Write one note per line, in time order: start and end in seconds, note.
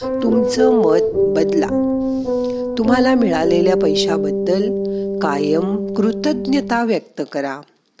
0.01 0.30 C4
0.30 0.55 B3
0.55 1.12 A3
1.13 1.68 G3
1.68 2.25 C4
2.25 2.81 B3
2.85 3.41 C4
3.41 6.79 G3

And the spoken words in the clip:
तुमचं मत बदला. तुम्हाला मिळालेल्या पैशाबद्दल कायम कृतज्ञता व्यक्त करा.